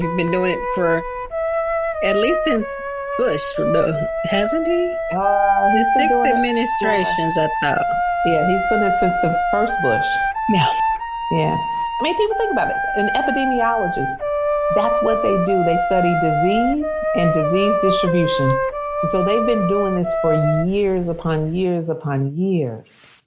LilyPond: \new Staff \with { instrumentName = "flute" } { \time 4/4 \tempo 4 = 93 b'2 e''4 dis''4 | cis''4. d''8 e''2 | g''2 a''2 | f''2. g''4 |
a''4 ais''2 g''4~ | g''2 d''2 | f''2 dis''4 d''4 | c''4 d''2 e''4 | }